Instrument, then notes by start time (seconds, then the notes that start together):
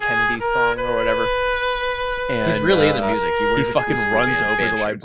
oboe
0.00 G#4
0.40 A#4
0.76 B4
3.01 A#4
3.76 G#4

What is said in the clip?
kennedy song or whatever and he's really into uh, music he he fucking runs band- over band the shirts.